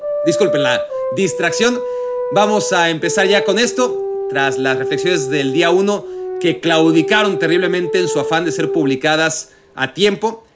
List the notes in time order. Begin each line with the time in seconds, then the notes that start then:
0.00 D5
0.89 C5
1.20 B4
2.99 A4
3.62 G4
6.01 F#4
6.61 G4
7.79 A4
8.42 G4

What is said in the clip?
Disculpen la distracción. Vamos a empezar ya con esto. Tras las reflexiones del día 1 que claudicaron terriblemente en su afán de ser publicadas a tiempo.